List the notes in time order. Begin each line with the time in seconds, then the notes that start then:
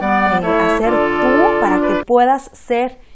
0.00 G3 B3 D5 F#5
0.40 A3 E4 C#5 E5
0.81 D3 F4 A4 D5
1.63 D4
1.82 B4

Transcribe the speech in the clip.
eh, a ser tú para que puedas ser